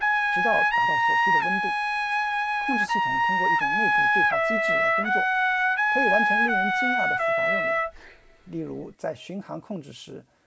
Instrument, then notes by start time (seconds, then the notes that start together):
trumpet
0.00 G#5
0.71 A#5
1.41 G#5
2.88 A#5
3.60 G#5
4.31 E5
5.04 F#5
5.76 G#5
6.48 F#5
7.18 E5